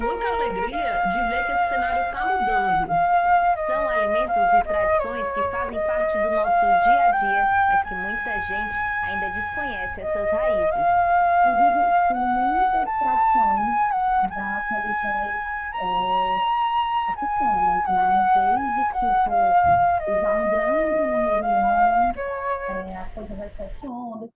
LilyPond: \new Staff \with { instrumentName = "flute" } { \time 4/4 \tempo 4 = 84 ais'4 f''2 fis''4 | f''4 dis''4 f''8 dis''8 cis''4 | dis''4 f''4 g''4 gis''4~ | gis''2 dis''4 f''4~ |
f''4 fis''4 a''4 gis''8 fis''8 | gis''2 ais''2 | gis''4 fis''4 gis''8 fis''8 f''4 | dis''2 f''4 cis''4 | }